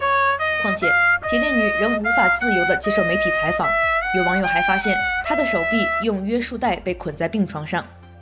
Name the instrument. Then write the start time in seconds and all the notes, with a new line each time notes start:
trumpet
0.00 C#5
0.38 D#5
0.81 F5
1.22 D#5
2.03 F5
2.40 F#5
2.83 D#5
3.62 E5
4.01 F#5
4.43 G5
4.83 F#5
5.24 E5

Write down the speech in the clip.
况且，铁链女仍无法自由地接受媒体采访。有网友还发现，她的手臂用约束带被捆在病床上。